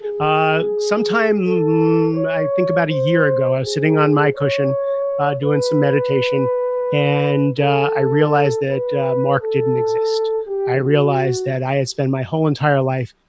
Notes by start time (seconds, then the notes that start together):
0.00 G#4
1.44 A4
2.14 C#5
2.88 C5
3.62 G#4
4.34 C#5
5.41 B4
7.57 A4
8.67 B4
9.40 A4
10.46 G4
10.83 F#4